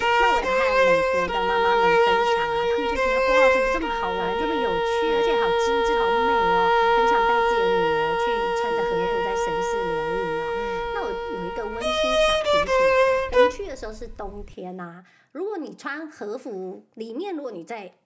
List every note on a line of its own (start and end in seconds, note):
0.00 0.42 A#4
0.43 1.27 C5
1.27 2.95 A#4
2.95 3.80 C5
3.81 11.80 A#4
11.80 12.44 D#5
12.45 12.66 D5
12.66 13.29 C5
13.32 13.53 B4